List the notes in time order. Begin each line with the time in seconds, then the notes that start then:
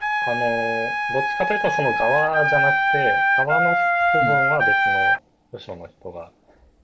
0.00 G#5
2.32 G5
3.48 F5
4.59 G5